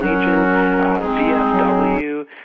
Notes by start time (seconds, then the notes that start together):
0.00 F#3 C#4 F#4 A#4
0.99 G#3 C4 D#4 G#4
1.51 F#3